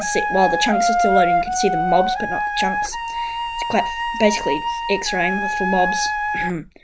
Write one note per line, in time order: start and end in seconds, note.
0.00 0.71 G#5
0.71 1.43 F5
1.44 2.15 F#5
2.15 2.87 G#5
2.91 5.04 A#5
5.04 6.49 G#5